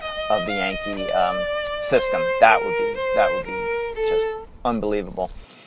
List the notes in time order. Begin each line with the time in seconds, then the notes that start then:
0.00 D#5
0.47 F5
0.70 D#5
0.96 D5
1.94 C5
2.45 A#4
2.94 C5
3.44 A#4
3.95 A4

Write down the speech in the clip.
of the Yankee um, system. That would be that would be just unbelievable.